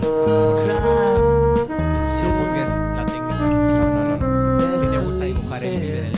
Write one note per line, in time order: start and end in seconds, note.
0.00 0.81 D#3
0.81 1.66 A#3
1.68 3.37 D#4
3.37 4.19 D4
4.19 5.04 C4